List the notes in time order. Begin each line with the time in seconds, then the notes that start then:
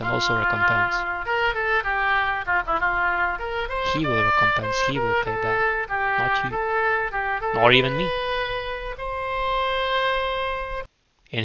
0.02 F4
1.25 A#4
1.54 A4
1.83 G4
2.46 F4
2.66 E4
2.79 F4
3.38 A#4
3.68 C5
4.03 D5
4.62 C5
4.94 A#4
5.25 A4
5.88 G4
6.51 A4
7.11 G4
7.41 A4
7.71 B4
8.98 C5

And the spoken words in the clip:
and also recompense. He will recompense, he will pay back, not you, nor even me. In